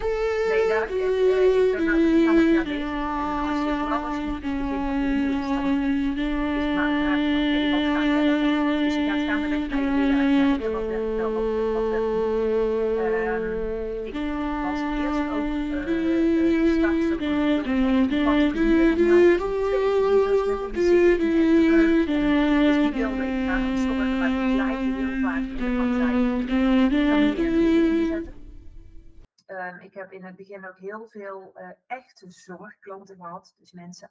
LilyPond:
\new Staff \with { instrumentName = "viola" } { \time 4/4 \tempo 4 = 68 a'4 fis'4 e'4 d'4~ | d'4 cis'2 d'4~ | d'2. cis'4 | a1 |
d'2 e'4. d'8 | c'8 d'8 e'8 f'8 g'4. f'8 | e'4 d'4 c'2~ | c'4 b4 c'8 d'8 e'4 | }